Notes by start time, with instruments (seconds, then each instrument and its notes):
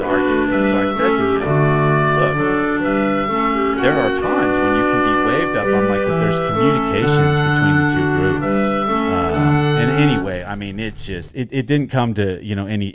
0.00 double bass B3, clarinet D4 F#4, oboe B4
0.26 double bass A3
0.47 double bass G3, clarinet B4, oboe E5
0.94 double bass A3, clarinet C#4 A4
1.18 clarinet G4
1.39 double bass D3, clarinet A3 F#4, oboe D5
2.34 double bass F#3, clarinet D4 A4
2.80 double bass G3, clarinet B4, oboe E5
3.28 double bass A3, clarinet C#4 A4
3.54 clarinet G4
3.75 double bass A#3, clarinet F#4, oboe F#5
4.21 double bass B3, clarinet D4, oboe D5
5.61 double bass G3, clarinet G4 B4
6.07 double bass E3, oboe E5
6.53 double bass A3, clarinet C#4 A4
6.99 double bass D3, clarinet D4, oboe F#5
7.92 clarinet F#4
8.40 double bass G3, clarinet B4, oboe E5
8.85 double bass A3, clarinet C#4 A4
9.31 double bass D3, clarinet D4, oboe F#5
9.82 clarinet C#4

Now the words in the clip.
argument, and so I said to him, look." There are times when you can be waved up. I'm like, but there's communications between the two groups. Um, and anyway, I mean, it's just it, it didn't come to you know any